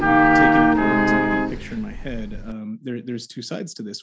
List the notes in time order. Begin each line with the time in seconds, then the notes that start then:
0.00 D#3 A#3 D#4 G4
0.75 C3 G#3 G#4